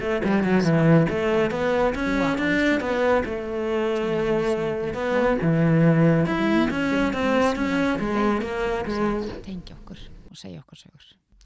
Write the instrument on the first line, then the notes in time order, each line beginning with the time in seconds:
cello
0.00 A3
0.24 G3
0.43 F#3
0.63 E3
1.09 A3
1.50 B3
1.94 C#4
2.37 D4
2.80 B3
3.25 A3
4.93 B3
5.42 E3
6.26 E4
6.70 C#4
7.13 C4
7.55 C#4
7.99 G#3
8.41 A#3
8.85 G#3